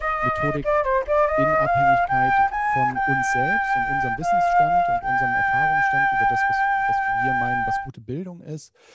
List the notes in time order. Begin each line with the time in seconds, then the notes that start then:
0.00 D#5
0.64 D5
0.83 C5
1.07 D5
1.27 D#5
1.66 F5
2.08 G5
2.51 G#5
2.94 G5
4.20 F5
5.00 G5